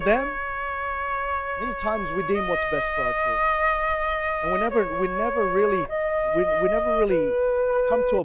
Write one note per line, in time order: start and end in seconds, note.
0.00 2.34 C#5
2.34 4.69 D#5
4.69 5.87 C#5
5.88 7.06 D#5
7.09 8.19 B4